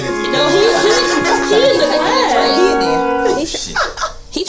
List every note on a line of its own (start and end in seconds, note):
0.00 1.13 C#3
0.00 1.72 F4
0.00 2.27 G#4
0.00 2.27 C#5
1.15 1.71 C#4
1.71 2.27 B3
1.71 2.28 D#4
2.27 3.41 A#3
2.27 3.42 C#4
2.27 2.84 C#5
2.27 3.41 F#5
2.84 3.41 B4